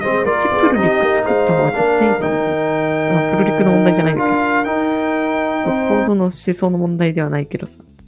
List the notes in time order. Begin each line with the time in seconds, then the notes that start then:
0.00 G#3 C4 C5 D#5
0.23 A#3 F4 A#4 D5
0.51 B3 G#4
0.73 C4 D#4 G4 D#5
1.02 A#3
1.24 G#3 C5 F5
1.73 A#3 D4 A#4
2.20 D#3 D#4 G5
3.70 D#4
4.16 D4 F4 F5
4.64 D#4 G5
5.64 C4 C5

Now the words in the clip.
1プルリク作った方が絶対いいと思うんだよね。まあ、プルリクの問題じゃないんだけど。コードの思想の問題ではないけどさ。